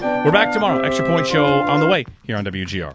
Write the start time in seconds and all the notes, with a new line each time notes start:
0.00 B3 D4 D5 G5
0.32 F5
0.65 C4 G4 C5 E5
1.28 D4 F4 F5
1.62 B4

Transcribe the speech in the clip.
We're back tomorrow. Extra point show on the way here on WGR.